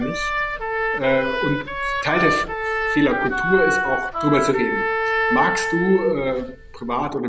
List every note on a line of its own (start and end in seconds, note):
0.00 0.59 D5
0.59 1.00 A4
1.02 1.64 B4
1.66 2.05 C#5
2.05 2.46 D5
2.47 3.09 A4
3.10 3.29 G4
3.29 4.11 F#4
4.13 4.53 E4
4.53 6.17 A4